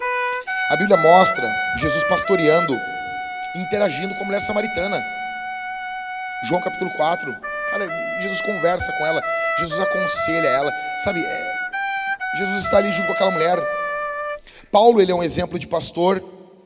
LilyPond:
\new Staff \with { instrumentName = "trumpet" } { \time 4/4 \tempo 4 = 133 b'4 fis''4 e''4 fis''4 | d''4 e''4 fis''2~ | fis''1~ | fis''1~ |
fis''8 d''4 e''2 fis''8~ | fis''8 e''4 d''4 e''4 fis''8~ | fis''2 g''4 fis''4 | e''2 d''2 | }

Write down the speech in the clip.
A Bíblia mostra Jesus pastoreando, interagindo com a mulher samaritana. João capítulo 4. Cara, Jesus conversa com ela, Jesus aconselha ela, sabe? É, Jesus está ali junto com aquela mulher. Paulo, ele é um exemplo de pastor